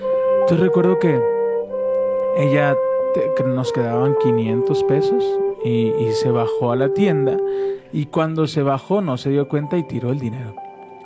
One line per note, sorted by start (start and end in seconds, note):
0.00 0.55 C5
0.55 1.66 A#4
1.69 3.62 C5
3.62 3.90 A#4
3.90 4.44 A4
4.44 5.55 G4
5.58 6.69 A4
6.69 7.80 G4